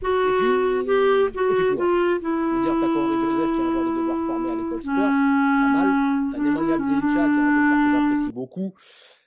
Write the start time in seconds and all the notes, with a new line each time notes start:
0.02 F#4
0.85 G4
1.34 F#4
1.76 F4
2.20 E4
4.83 C#4
6.35 D4
6.57 E4
6.78 C#4
7.00 D4